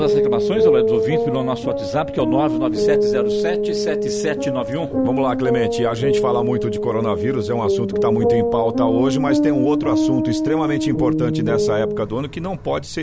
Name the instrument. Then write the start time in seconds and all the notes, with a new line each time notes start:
tuba
0.00 G#3
0.57 A3
1.09 A#3
1.62 C#4
2.17 D#4
2.74 G#3
4.36 C#4
4.93 C4
5.43 A#3
6.00 G#3
7.62 G3
7.91 G#3
8.20 A#3
8.73 C4
9.26 D4
9.83 D#4
10.94 D#3
11.45 G#3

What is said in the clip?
às reclamações, olha, dos ouvintes pelo nosso WhatsApp, que é o 997077791. Vamos lá, Clemente. A gente fala muito de coronavírus, é um assunto que está muito em pauta hoje, mas tem um outro assunto extremamente importante nessa época do ano que não pode ser